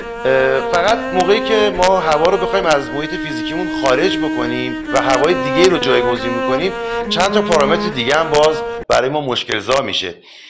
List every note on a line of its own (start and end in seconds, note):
0.00 0.85 A#3
0.85 1.73 C4
1.76 2.64 A#3
2.64 4.84 D#4
4.85 5.25 D4
5.25 5.70 C4
5.72 6.16 B3
6.18 6.61 C4
6.61 7.05 A#3
7.05 7.93 G#3
7.93 8.81 A#3